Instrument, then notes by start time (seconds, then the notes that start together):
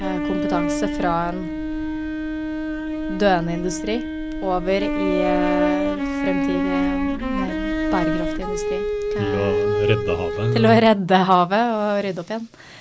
viola
0.00 D4
1.19 D#4
4.78 D4
5.97 C#4
7.20 C4
7.47 D#4
8.41 G#4